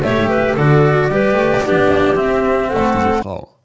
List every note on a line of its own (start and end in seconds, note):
0.00 0.54 A3
0.00 0.57 G4
0.00 0.29 C#5
0.00 0.56 E5
0.29 0.55 B4
0.55 1.08 D3
0.55 1.11 F#4
0.55 1.09 A4
0.55 2.16 D5
1.08 1.32 G3
1.08 1.65 G4
1.08 1.65 B4
1.32 1.59 A3
1.65 2.17 B3
1.65 2.15 D4
1.65 2.68 G4
2.15 3.23 C4
2.15 2.71 C4
2.15 2.69 E5
2.68 3.23 A3
2.68 3.23 A4
2.68 3.23 F#5